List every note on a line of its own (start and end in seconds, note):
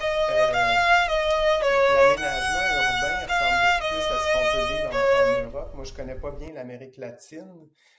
0.00 0.53 D#5
0.53 1.08 F5
1.08 1.62 D#5
1.62 2.17 C#5
2.17 3.27 F#5
3.29 3.80 F5
3.80 4.90 D#5
4.91 5.46 C#5